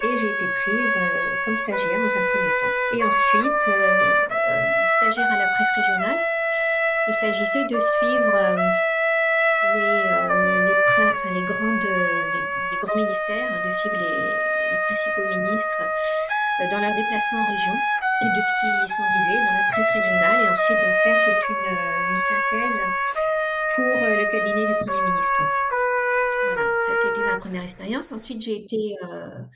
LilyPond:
\new Staff \with { instrumentName = "trumpet" } { \time 4/4 \tempo 4 = 70 cis''2 b'4. cis''8 | d''4 e''4 fis''4 e''4~ | e''4 d''4 e''2 | d''4 cis''2 dis''4~ |
dis''2. gis''4~ | gis''4 fis''4 gis''4 e''4 | dis''4 cis''2 dis''4~ | dis''4 cis''4 b'4 ais'4 | }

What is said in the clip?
j'ai été prise euh, comme stagiaire dans un premier temps. Et ensuite, euh, euh, stagiaire à la presse régionale. Il s'agissait de suivre les grandes grands ministères, hein, de suivre les, principaux ministres dans leurs déplacements en région et de ce qui s'en disait dans la presse régionale et ensuite d'en faire toute une, synthèse pour le cabinet du Premier ministre. Voilà, ça c'était ma première expérience. Ensuite, j'ai été,